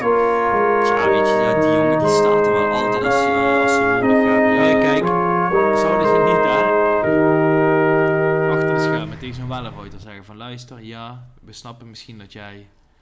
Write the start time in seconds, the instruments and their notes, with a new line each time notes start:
0.00 tuba A#3, trombone F4, horn A#4, trumpet C#5
0.52 tuba G#3
1.00 tuba G3, trombone D#4
1.52 tuba D#3
2.00 tuba G#3, horn G#4, trumpet C5
3.00 trombone C#4, tuba C#4, trumpet F5
4.00 tuba C4, trombone D#4, trumpet D#5
5.00 tuba F3, trombone F4, trumpet C#5
5.49 tuba G3, trombone D#4, horn A#4
6.01 tuba G#3, trumpet C5
6.52 horn G#4
7.01 tuba D#3, horn G4, trumpet A#4